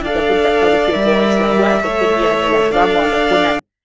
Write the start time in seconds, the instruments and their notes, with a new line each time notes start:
0.00 cello D4, viola A4, violin D5 F5
0.92 cello G3, viola A#4, violin E5
1.82 cello A3, viola A4, violin C#5
2.71 cello D4, violin D5 F5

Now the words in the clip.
Kita pun tak tahu betul ke orang Islam buat ataupun dia hanyalah drama lakonan.